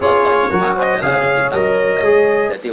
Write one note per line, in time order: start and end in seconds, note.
0.00 0.49 C#4
0.00 0.50 F4
0.00 0.50 G#4
0.00 0.76 C#5
0.50 1.02 F#3
0.50 1.01 F#4
0.50 0.75 A#4
0.75 1.01 C5
0.75 1.01 D#5
1.01 1.53 C#3
1.01 1.52 G#4
1.01 2.53 C#5
1.01 1.52 F5
1.53 2.01 F#3
1.53 2.04 A#4
1.53 2.53 D#5
2.01 2.52 G#3
2.01 2.53 G#4